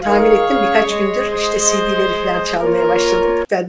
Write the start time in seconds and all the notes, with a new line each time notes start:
0.00 D#3 C#5 F5
0.07 G#4
0.49 C#3
0.87 G#3 D#5
1.30 C5
2.58 A#3 F4 A#4 C#5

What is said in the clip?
tamir ettim. Birkaç gündür işte CD'leri falan çalmaya başladım. Ben